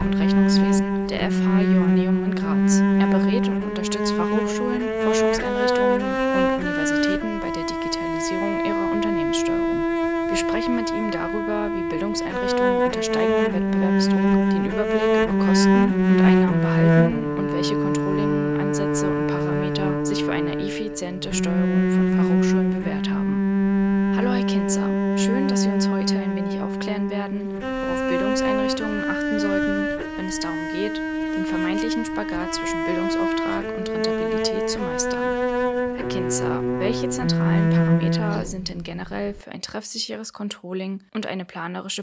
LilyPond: \new Staff \with { instrumentName = "cello" } { \time 4/4 \tempo 4 = 50 g4 fis4 g4 gis4 | a8 b8 c'8 d'8 e'2~ | e'2~ e'16 b8 a8 g8.~ | g16 a8 g8 fis8 e8 d4.~ d16~ |
d4.~ d16 fis4~ fis16 g4~ | g2. c'4 | d'4 dis'2 e'4 | a4 b4 b,4 e4 | }